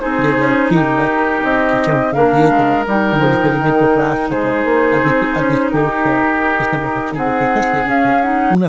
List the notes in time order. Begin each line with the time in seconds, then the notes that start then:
0.00 C4 D#4 G#4 C5
0.38 C#4
0.70 D#4 G4 A#4
1.43 C4 D#5
2.12 A#3 D4 A#4 F5
2.49 G#3
2.86 G3 D#4 G5
3.18 F3
3.59 D#3
4.30 G#3 G#4 C5
4.64 A#3
5.03 C4
5.37 C#4
5.69 D#4 G4 A#4
7.13 C4 G#4 F#5
7.84 C#4 F5
8.21 D#4 F#5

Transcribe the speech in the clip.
del film che, che c'è un po' dietro come riferimento classico al, di- al discorso che stiamo facendo questa sera, cioè una